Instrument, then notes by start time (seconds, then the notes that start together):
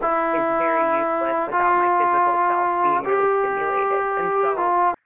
trombone
0.01 E4
1.51 F4
3.04 G4
4.56 F4